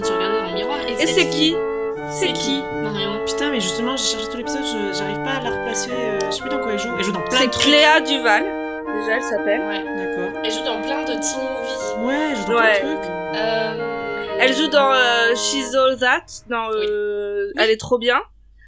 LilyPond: <<
  \new Staff \with { instrumentName = "trumpet" } { \time 4/4 \tempo 4 = 122 a'4 e''2. | fis''2 e''2~ | e''4 fis''2 g''4 | dis''4 f''4. dis''8 d''4 |
g''2 gis''4 g''4 | gis''4 g''2. | f''2 g''2 | f''4 dis''4 c''2 | }
  \new Staff \with { instrumentName = "horn" } { \time 4/4 e'2 gis'4 a'4~ | a'1~ | a'2. b'4 | g'4 c''4 ais'8 a'8 ais'4~ |
ais'1~ | ais'2. c''4~ | c''4 ais'2.~ | ais'2 gis'2 | }
  \new Staff \with { instrumentName = "trombone" } { \time 4/4 cis'4 b2 cis'4 | d'2 cis'2~ | cis'4 d'2. | dis'8 d'8 c'4 f'2 |
dis'2 f'4 dis'4 | ais4 dis'2.~ | dis'4 d'4 dis'2 | cis'4 dis'2. | }
  \new Staff \with { instrumentName = "tuba" } { \time 4/4 a4 gis4 e4 a4 | d8 e8 fis8 d8 a2~ | a4 d'4 d4 g4 | c'8 ais8 gis8 g8 f4 ais4 |
dis'2 d'4 dis'4 | d'4 dis'4. d'8 c'8 ais8 | gis4 ais8 gis8 g8 f8 dis4 | ais8 gis8 g4 gis2 | }
>>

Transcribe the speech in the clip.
de se regarder dans le miroir. Et, c'est qui? C'est qui, Marion? Putain, mais justement, j'ai cherché tout l'épisode, je- j'arrive pas à la replacer. euh, je sais plus dans quoi elle joue. Elle joue dans plein de trucs. Cléa Duval. Déjà, elle s'appelle. Ouais. D'accord. Elle joue dans plein de teen movies. Ouais, elle joue dans Ouais. plein de trucs. Euh, Elle joue dans euh, She's All That. Dans, euh, Elle est trop bien.